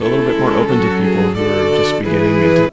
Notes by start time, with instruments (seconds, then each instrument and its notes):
0.00 cello A3, viola C#4, violin E4 A4
0.34 cello G#3
0.67 cello F#3, violin F#4
1.03 violin G#4
1.34 cello D3, viola F#4, violin A4 D5
2.03 cello E3, viola E4, violin G#4 B4